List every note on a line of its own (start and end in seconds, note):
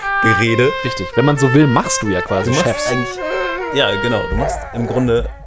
0.01 0.45 G4
0.45 1.12 C5
1.12 1.35 A#4
1.35 1.58 A4
1.58 1.81 A#4
1.83 2.04 C5
2.04 2.26 A4
2.27 2.45 A#4
2.45 2.68 C5
2.68 3.14 C#5
3.16 3.59 C5
3.59 4.50 A#4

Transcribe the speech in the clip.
Gerede. Richtig. Wenn man so will, machst du ja quasi Du machst Chefs. eigentlich. Ja, genau. Du machst im Grunde